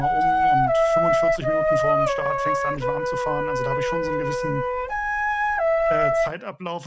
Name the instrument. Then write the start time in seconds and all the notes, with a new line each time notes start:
flute
0.00 F#5
0.67 E5
1.42 D#5
2.06 C#5
2.80 B4
4.89 G#5
5.58 E5